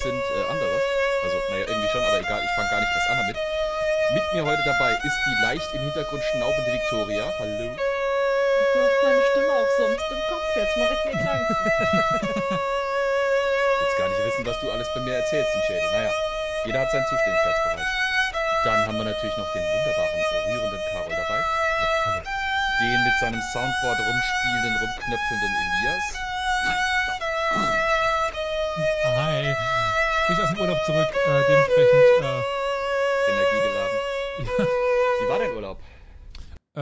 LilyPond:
\new Staff \with { instrumentName = "violin" } { \time 4/4 \tempo 4 = 54 cis''4. dis''8 f''4 dis''4 | f''8 fis''8 dis''2 cis''4~ | cis''4 dis''4 e''4 cis''4~ | cis''4 dis''2 e''4 |
fis''8 e''8 dis''2 e''4 | g''4 fis''4. gis''4 fis''8~ | fis''8 e''4 dis''4 e''4 dis''8 | cis''8 b'8 cis''2 b'4 | }